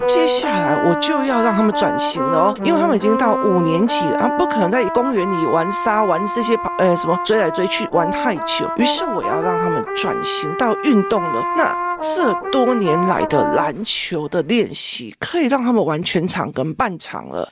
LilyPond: \new Staff \with { instrumentName = "trombone" } { \time 4/4 \tempo 4 = 140 b4 d'2 e'4 | d'4 c'4 g4 c'4~ | c'4 d'2 e'4 | f'1~ |
f'4 e'4. d'4 e'8~ | e'8 d'8 e'8 f'16 g'16 a'4 g'4~ | g'2 f'2 | dis'8 f'8 g'4 f'8. dis'16 d'4 | }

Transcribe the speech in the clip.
接下来我就要让他们转型了哦，因为他们已经到五年级了啊，不可能在公园里玩沙玩这些跑呃什么追来追去玩太久。于是我要让他们转型到运动了。那这多年来的篮球的练习，可以让他们玩全场跟半场了。